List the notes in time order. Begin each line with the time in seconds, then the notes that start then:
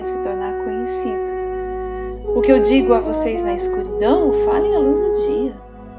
0.00 F#4
2.24 G#4
2.77 F#4
3.03 D#4
3.33 F4
3.58 F#4
3.86 G#4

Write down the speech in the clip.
a se tornar conhecido. O que eu digo a vocês na escuridão, falem à luz do dia.